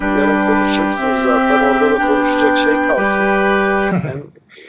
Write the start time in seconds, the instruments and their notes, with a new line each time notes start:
0.00 bassoon G3, clarinet D4, oboe G4, flute B4
0.96 clarinet C4, bassoon C4, flute E5
1.96 bassoon B3, clarinet D4, flute G5
2.96 bassoon G3, clarinet G4, oboe B4